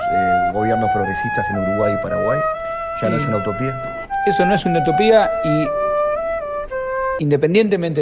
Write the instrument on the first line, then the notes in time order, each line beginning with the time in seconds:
flute
0.00 F5
0.52 F#5
1.03 G#5
1.53 E5
2.07 D#5
2.53 E5
4.08 G5
4.62 F#5
5.15 E5
5.64 D5
6.15 E5
6.40 D5
6.70 C5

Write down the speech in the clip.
eh, gobiernos progresistas en Uruguay y Paraguay. ¿Ya no es una utopía? Eso no es una utopía y independientemente